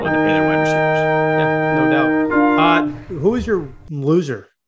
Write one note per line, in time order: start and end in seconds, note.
0.00 1.71 D#3
0.00 2.29 D#4
0.00 2.83 A#4
0.00 2.29 G5
1.71 2.27 D#4
2.29 2.88 D4
2.29 2.86 F4
2.29 2.86 F5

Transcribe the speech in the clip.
wanting to pay their wide receivers. Yeah, no doubt. Uh, who is your loser?